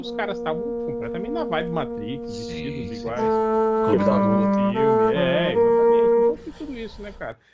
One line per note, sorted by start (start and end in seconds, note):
0.00 3.16 A#3
3.16 3.95 A3
3.95 4.73 G3
4.73 5.12 A3
5.13 5.53 F3
5.53 6.32 A#3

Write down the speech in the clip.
os caras estavam completamente na vibe Matrix, Sim, vestidos sim, iguais. sim. Clube da Luta. Filme, é, exatamente. Então tem tudo isso, né, cara?